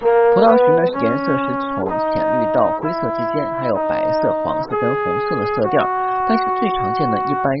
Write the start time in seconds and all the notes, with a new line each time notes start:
0.01 A#3
0.46 B3
0.92 C#4
1.89 D#4
2.82 E4
3.74 D#4
4.71 G#4
5.63 F#4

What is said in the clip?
葡萄石呢，颜色是从浅绿到灰色之间，还有白色、黄色跟红色的色调。但是最常见的一般